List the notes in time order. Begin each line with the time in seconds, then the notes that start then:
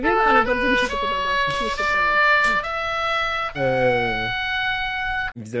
0.03 A4
0.45 B4
0.88 C#5
1.76 D5
2.62 E5
3.55 F#5